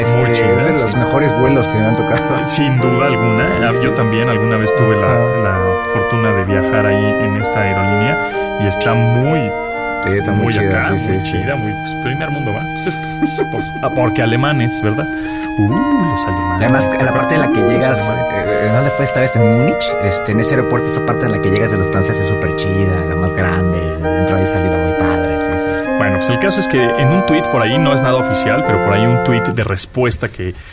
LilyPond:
<<
  \new Staff \with { instrumentName = "trumpet" } { \time 4/4 \tempo 4 = 65 f''4 g''2 f''4 | dis''2 d''4 dis''4 | f''4 g''4 f''4 g''4~ | g''1~ |
g''8 gis''8 ais''4 gis''4 g''4 | f''2 dis''2~ | dis''2 g''2 | gis''4 g''4. f''4. | }
  \new Staff \with { instrumentName = "horn" } { \time 4/4 ais'2. a'4 | ais'4 c''4 ais'4 g'4 | ais'1~ | ais'1~ |
ais'2 c''8 d''8 dis''4~ | dis''4 d''4 ais'2~ | ais'2 dis''2~ | dis''4 d''4 c''2 | }
  \new Staff \with { instrumentName = "trombone" } { \time 4/4 d'4 dis'4 d'4 c'4 | g'4 f'2 dis'4 | d'4 dis'4. d'8 dis'4~ | dis'1~ |
dis'4 f'4 dis'8 f'8 g'8 dis'8 | c''4 ais'8 gis'8 g'2~ | g'2 ais'2 | c''4 f'4 e'4 a'4 | }
  \new Staff \with { instrumentName = "tuba" } { \time 4/4 ais4 dis2 f4 | g4 a4 ais4 c'4 | ais8 gis8 g8 gis8 ais4 dis4~ | dis2. dis'4~ |
dis'4 d'4 c'4 ais4 | gis4 ais4 dis2~ | dis2 dis'4 d'4 | c'4 ais4 c'4 f4 | }
>>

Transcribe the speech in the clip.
Este, muy chida. Es de los mejores vuelos que me han tocado. Sin duda alguna. Yo también alguna vez tuve la, la, fortuna de viajar ahí en esta aerolínea y está muy Sí, está muy, chida, muy chida, muy pues, primer mundo, ¿va? Pues es, pues, ah, porque alemanes, ¿verdad? Uh, los alemanes. además, en la parte en la que llegas, eh, ¿en dónde fue esta vez? En Múnich, este, en ese aeropuerto, esta parte en la que llegas de Lufthansa es súper chida, la más grande, entrada y salida muy padre, sí, sí. Bueno, pues el caso es que en un tweet por ahí, no es nada oficial, pero por ahí un tweet de respuesta que